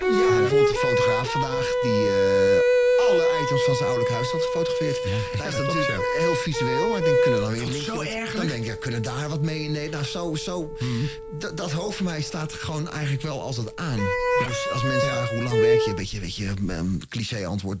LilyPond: \new Staff \with { instrumentName = "violin" } { \time 4/4 \tempo 4 = 120 fis'4 gis'8 b'4 ais'8 b'4~ | b'1~ | b'2. cis''4 | b'4 ais'4 b'4 a'4~ |
a'1~ | a'1~ | a'1 | b'4 cis''2 a'4 | }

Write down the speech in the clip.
Ja, Ja. bijvoorbeeld de fotograaf vandaag die eh, alle items van zijn ouderlijk huis had gefotografeerd. Ja, is dat dat klopt, natuurlijk heel visueel, maar ik denk, kunnen we dan weer een linkje zo erg, Dan denk ik, ja, kunnen daar wat mee? Nee, nou, zo, zo. Mhm. Dat- Dat hoofd van mij staat gewoon eigenlijk wel altijd aan. Dus als mensen vragen hoe lang werk je, een beetje, weet je, een cliché antwoord,